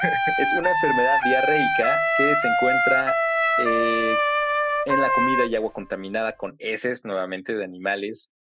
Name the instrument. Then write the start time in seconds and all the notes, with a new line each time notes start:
trumpet
0.00 G5
0.63 A5
1.22 G5
1.83 E5
2.42 F5
3.06 E5
3.65 D5
4.89 C5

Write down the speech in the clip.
Es una enfermedad diarreica que se encuentra eh, en la comida y agua contaminada con heces, nuevamente, de animales